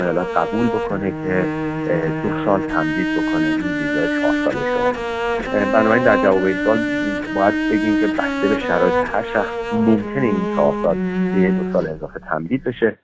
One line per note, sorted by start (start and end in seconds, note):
0.00 0.90 A#3
0.90 2.69 D#3
2.69 3.60 D#4
3.60 4.51 D4
4.52 4.94 B3
4.94 5.40 A#3
5.45 6.32 C4
6.32 7.23 D4
7.25 8.16 D#4
8.17 8.60 C#4
8.60 9.06 B3
9.06 9.97 A#3
10.00 10.89 G#3
10.89 11.80 F#3